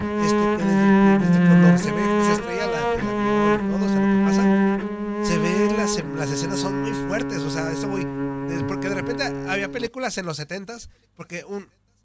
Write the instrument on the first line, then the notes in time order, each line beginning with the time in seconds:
cello
0.00 G#3
0.60 G3
1.20 F3
1.81 G#3
2.38 A#3
3.00 G#3
3.59 G3
4.79 G#3
6.02 C#3